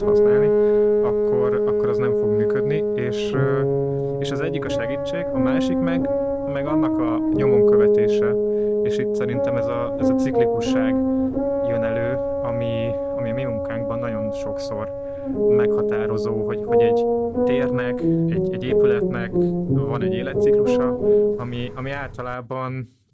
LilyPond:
\new Staff \with { instrumentName = "tuba" } { \time 4/4 \tempo 4 = 90 gis1~ | gis4 cis2 cis'4 | c'4 cis'4 dis'4 gis4~ | gis2 cis'4 c'8 ais8 |
c'4 cis'2.~ | cis'2. gis4~ | gis4 ais4 b4 e8 fis8 | gis8 fis8 f8 cis8 fis8 gis8 b8 gis8 | }